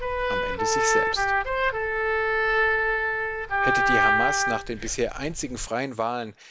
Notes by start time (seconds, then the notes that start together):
0.00 B4
0.57 A4
1.15 G4
1.45 C5
1.72 A4
3.49 G4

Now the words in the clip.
am Ende sich selbst. Hätte die Hamas nach den bisher einzigen freien Wahlen